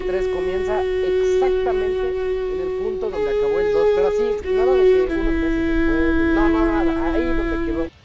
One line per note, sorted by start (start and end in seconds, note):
0.00 3.13 F#4
3.13 4.39 G#4
4.44 5.07 F#4
5.08 7.89 E4